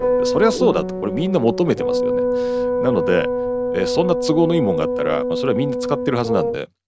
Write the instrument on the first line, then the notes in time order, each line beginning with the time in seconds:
tuba
0.00 B3
0.57 F#3
1.77 B3
6.23 A#3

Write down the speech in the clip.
そりゃそうだと。これみんな求めてますよね。なので、えー、そんな都合のいいもんがあったら、まあ、それはみんな使ってるはずなんで、